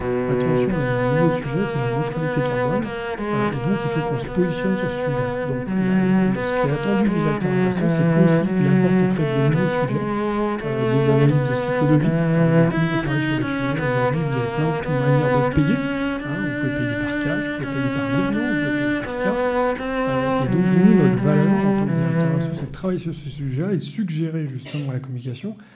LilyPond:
\new Staff \with { instrumentName = "cello" } { \time 4/4 \tempo 4 = 85 b,4 b4 ais4 b4 | ais8 gis8 ais4 b2 | fis4 b8 ais8 gis8 fis8 e4 | fis4 a8 b8 gis4 a4 |
b4 e4 e'8 dis'8 cis'8 b8 | ais4 b4 cis'4 d'4~ | d'4 cis'4 d'4 b4 | c'4 fis4 g4 e4 | }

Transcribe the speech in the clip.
attention, là il y a un nouveau sujet, c'est la neutralité carbone, euh, et donc il faut qu'on se positionne sur ce sujet-là. Donc ce qui est attendu du directeur RSE, c'est qu'aussi il apporte en fait des nouveaux sujets, euh, des analyses de cycle de vie. Euh, donc nous on travaille sur des sujets. Aujourd'hui vous avez plein de manières de payer. Hein. Vous pouvez payer par cash, vous pouvez payer par virement, vous pouvez payer par carte. et donc nous notre valeur en tant que directeur RSE, c'est de travailler sur ce sujet et suggérer justement à la communication